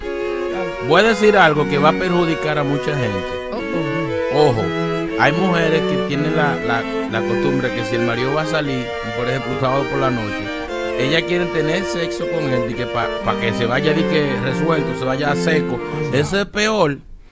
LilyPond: <<
  \new Staff \with { instrumentName = "violin" } { \time 4/4 \tempo 4 = 118 cis''2 f''4 fis''4~ | fis''4 dis''2 cis''4 | b'4 e''4 cis''4 d''4 | e''2 g''2~ |
g''4 f''2 g''4~ | g''4 f''8 dis''8 d''2 | c''4 d''4 dis''4 d''8 c''8 | ais'2 a'4 ais'4 | }
  \new Staff \with { instrumentName = "violin" } { \time 4/4 gis'4 ais'4 b'4 ais'4 | cis''4 b'2 a'4~ | a'4 gis'4 a'2 | gis'4 a'4 b'4 c''4 |
ais'8 c''8 d''2 ais'4 | dis''8 d''8 c''4 ais'2 | c''4 ais'2 a'4 | g'2 f'2 | }
  \new Staff \with { instrumentName = "viola" } { \time 4/4 f'4. fis'8 gis'4 cis'4 | fis'2. e'4~ | e'8 d'16 cis'16 e'2 fis'4 | b4 c'4 f'4 dis'8 f'8 |
g'8 gis'8 ais'4. gis'8 g'8 f'8 | dis'4 f'2.~ | f'2 ais8 c'8 d'4~ | d'4 c'2 ais4 | }
  \new Staff \with { instrumentName = "cello" } { \time 4/4 cis'8 c'8 ais4 gis4 fis4 | ais4 b2 cis'8 d'8 | e'4 e4 a8 g8 fis4 | e4 a4 g4 c'8 d'8 |
dis'4 ais2 dis'8 d'8 | c'8 ais8 a4 ais2 | a4 ais8 a8 g4 fis4 | g8 f8 e8 c8 f4 d4 | }
>>